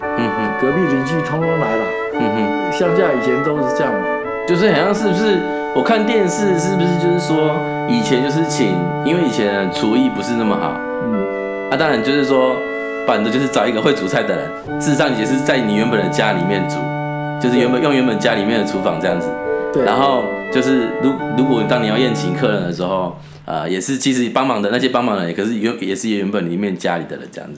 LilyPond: <<
  \new Staff \with { instrumentName = "trumpet" } { \time 4/4 \tempo 4 = 85 d''2 e''4 fis''4 | e''4 d''4 e''4 fis''4~ | fis''1~ | fis''2.~ fis''8. e''16~ |
e''1~ | e''8. fis''2.~ fis''16~ | fis''1 | e''2 fis''2 | }
  \new Staff \with { instrumentName = "horn" } { \time 4/4 a'4 b'4 a'2~ | a'1~ | a'1~ | a'2~ a'8. b'4~ b'16~ |
b'8. a'2.~ a'16~ | a'1~ | a'2. b'4~ | b'4 a'2. | }
  \new Staff \with { instrumentName = "trombone" } { \time 4/4 fis'2 e'4 d'4 | cis'4 d'4 e'4 d'4~ | d'1~ | d'1~ |
d'8. cis'2.~ cis'16~ | cis'8. d'2.~ d'16~ | d'1~ | d'4 cis'4 d'4 cis'4 | }
  \new Staff \with { instrumentName = "tuba" } { \time 4/4 d'8 cis'8 b4 cis'4 d'4 | a4 b4 cis'4 d'4~ | d'4 d2.~ | d4.~ d16 d'4 b4 g16~ |
g8. a2.~ a16~ | a8. d2.~ d16~ | d2 d'8 cis'8 b8 a8 | g4 a4 d2 | }
>>